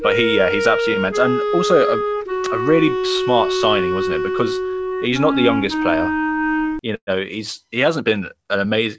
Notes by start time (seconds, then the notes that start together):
0.00 A#4
1.10 G#4
2.25 F#4
5.09 C#4
5.67 D#4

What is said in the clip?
But he, yeah, he's absolutely immense, and also a, a really smart signing, wasn't it? Because he's not the youngest player. You know, he's he hasn't been an amazing.